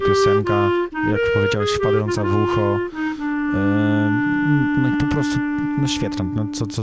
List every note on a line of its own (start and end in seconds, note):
0.00 0.43 G4
0.43 0.88 F4
0.91 1.13 D#4
1.13 1.57 A#4
1.57 1.78 G#4
1.78 2.01 G4
2.04 2.15 F4
2.15 2.22 D#4
2.22 2.90 F4
2.91 3.14 D#4
3.17 6.76 D4